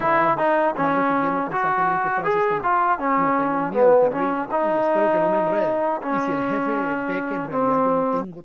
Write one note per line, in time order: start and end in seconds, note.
0.00 0.37 E4
0.37 0.75 D#4
0.76 1.51 C#4
1.51 2.23 F#4
2.23 2.61 G#4
2.63 2.99 F4
2.99 3.73 C#4
3.73 4.10 B3
4.11 4.48 C#4
4.51 6.01 D#4
6.01 7.50 C#4
7.50 8.25 C4